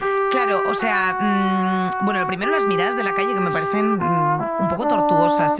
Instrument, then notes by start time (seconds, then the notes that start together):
trombone
0.00 G4
0.80 F#4
2.42 G4
4.00 F4
4.39 E4
4.79 D4